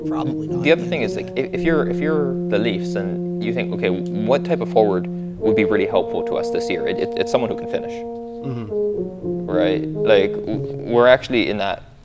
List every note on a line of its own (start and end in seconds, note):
0.00 0.47 D#3
0.47 0.99 F3
1.01 1.52 F#3
1.52 5.36 F3
5.40 5.90 A3
5.90 8.69 A#3
8.69 8.94 G#3
8.96 9.22 F#3
9.23 9.47 F3
9.47 9.94 D#3
9.94 10.45 G#3
10.52 11.03 C#3